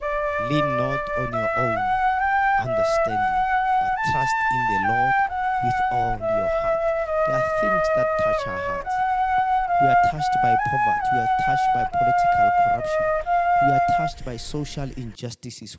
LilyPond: \new Staff \with { instrumentName = "flute" } { \time 4/4 \tempo 4 = 136 d''2. e''4 | fis''4 g''4 e''4 fis''4~ | fis''4 a''2 g''4 | fis''2 e''2 |
dis''2. cis''4 | fis''2 f''4 fis''4 | gis''4 fis''2 f''4~ | f''4 dis''4 f''2 | }